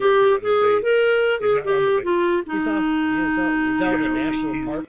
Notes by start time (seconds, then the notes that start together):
0.00 G4
0.41 G#4
0.82 A#4
1.40 G#4
1.63 G4
2.02 F4
2.46 D#4